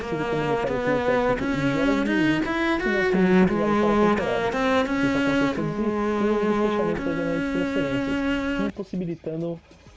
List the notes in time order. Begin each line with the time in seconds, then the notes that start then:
0.00 A#3
0.67 B3
1.39 C#4
2.06 D#4
2.45 E4
2.79 F#4
3.13 F#3
3.48 G#3
4.18 A#3
4.52 C4
4.86 C#4
5.56 G#3
6.97 C#4